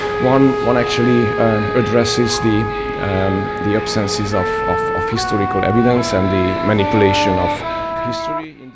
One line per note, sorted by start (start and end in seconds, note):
0.00 4.31 G#4
4.31 5.13 A4
5.14 5.95 F#4
5.95 6.76 E4
6.76 7.58 D4
7.61 8.43 E4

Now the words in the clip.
One one actually um, addresses the um, the absences of, of, of historical evidence and the manipulation of history.